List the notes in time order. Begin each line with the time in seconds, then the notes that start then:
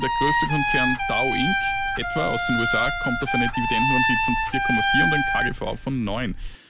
0.00 A#5
0.49 G#5
0.98 G5
2.01 F5
3.26 G5
3.53 A5
4.52 G5